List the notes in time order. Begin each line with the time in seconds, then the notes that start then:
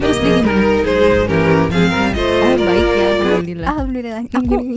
0.00 D#3 A#3 G4 D#5
0.22 F3 G#4
0.41 G3 D#4 A#4
0.83 G#3 G#4 C5
1.26 E3 C#4 G4 A#4
1.69 F3 C4 G#4 F5
1.89 A#4
1.95 G3
2.13 A3 F4 C5 D#5
2.57 A#3 A#4 D5
3.21 B3 G#4